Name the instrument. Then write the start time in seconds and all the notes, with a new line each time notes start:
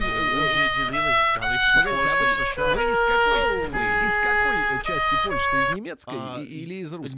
oboe
0.00 D#5
0.92 E5
1.41 F#5
1.85 C#5
2.57 B4
2.76 A#4
3.72 G#4
4.84 D#5
5.29 C#5